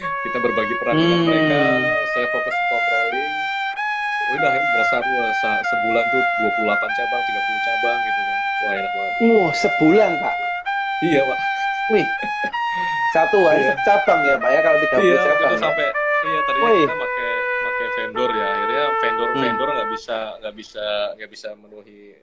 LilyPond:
\new Staff \with { instrumentName = "trumpet" } { \time 4/4 \tempo 4 = 96 cis''2 dis''2 | f''4 g''4 gis''4 f''4 | g''4 f''2 g''4~ | g''2 f''2~ |
f''4 g''2~ g''8 gis''8 | ais''4 gis''4 g''8 f''8 dis''4 | d''4 e''8 d''8 cis''4 b'4~ | b'4 a'2. | }